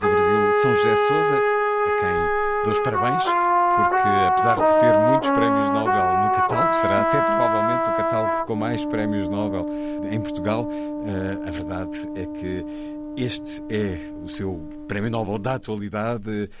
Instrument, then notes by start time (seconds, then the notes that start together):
trombone
0.02 G#4
2.93 F#4
3.26 F4
3.91 F#4
4.59 D#4
5.22 C#4
5.85 F#4
6.51 E4
8.46 D4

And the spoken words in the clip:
do Brasil, São José Souza, a quem dou os parabéns porque apesar de ter muitos prémios Nobel no catálogo, será até provavelmente o catálogo com mais prémios Nobel em Portugal, uh, a verdade é que este é o seu Prémio Nobel da atualidade.